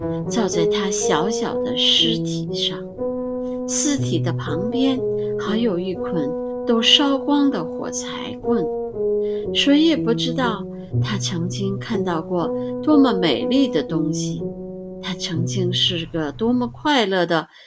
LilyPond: \new Staff \with { instrumentName = "tuba" } { \time 4/4 \tempo 4 = 121 e8 fis8 gis4 ais4 b4 | e4 fis4 b2 | b,4 b8 ais8 gis4 fis4 | b1~ |
b4 ais4 gis4 fis4 | e4 fis4 b,2 | fis4 b4 ais4 b4 | e4 fis2 b,4 | }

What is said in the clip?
照在他小小的尸体上。尸体的旁边还有一捆都烧光的火柴棍。谁也不知道他曾经看到过多么美丽的东西。他曾经是个多么快乐的，